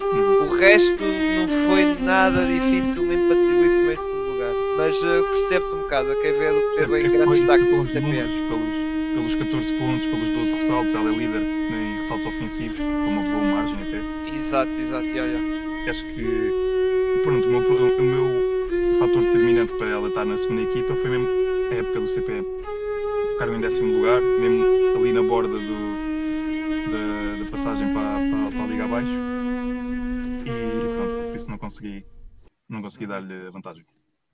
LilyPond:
\new Staff \with { instrumentName = "viola" } { \time 4/4 \tempo 4 = 61 g'8 f'8 dis'8 d'8 c'4 f'4 | g'2 gis'4 f'4 | dis'1~ | dis'4 d'4 dis'2~ |
dis'8 fis'2~ fis'8 f'4 | fis'2. gis'4 | fis'2 dis'2 | cis'4 b2 ais4 | }